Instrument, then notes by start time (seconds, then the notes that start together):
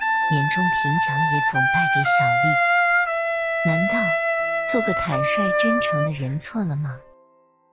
trumpet
0.00 A5
1.53 G5
2.04 F5
3.06 E5
5.10 D5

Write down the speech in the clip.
年终评奖也总败给小丽，难道做个坦率真诚的人错了吗？